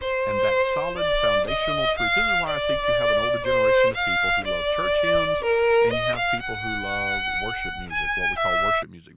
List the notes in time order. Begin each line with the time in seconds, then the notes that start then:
0.01 C5
0.96 D5
1.47 D#5
1.96 F5
2.46 D5
3.44 C5
3.94 F5
4.44 D5
5.42 A#4
5.90 D#5
6.15 F5
6.39 F#5
7.89 G#5
8.36 E5